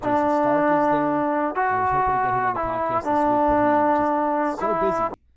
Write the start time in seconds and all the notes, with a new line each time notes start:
0.02 D4
1.55 F#4
2.55 E4
3.03 D4
4.60 E4